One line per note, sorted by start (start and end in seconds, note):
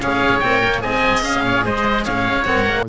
0.00 0.41 C#4
0.00 0.44 G#4
0.00 0.82 C#5
0.00 0.39 F5
0.39 0.62 C4
0.39 0.79 A#4
0.39 0.80 G5
0.63 0.83 A#3
0.79 1.22 C4
0.79 2.43 G#4
0.79 1.44 D#5
0.79 1.23 G#5
1.22 1.62 C#4
1.22 1.64 F5
1.45 1.65 C#5
1.64 2.06 G#3
1.64 2.04 C5
1.64 2.05 D#5
2.04 2.45 C#4
2.04 2.83 C#5
2.04 2.45 F5
2.45 2.66 C4
2.45 2.83 A#4
2.45 2.83 F#5
2.66 2.83 A#3